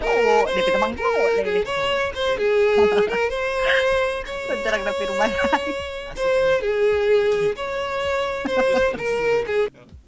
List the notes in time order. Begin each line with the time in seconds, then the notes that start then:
0.02 A#4
0.45 C5
0.97 A#4
1.44 G#4
1.65 C#5
2.15 C5
2.37 G#4
3.08 A#4
3.29 C5
4.25 C#5
6.16 C5
6.61 G#4
7.55 C#5
8.47 C5
8.97 A#4
9.46 G#4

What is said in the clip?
cowok dapat teman cowok nih oh, oke okay. Dari rumah saya asik nih terus terus terus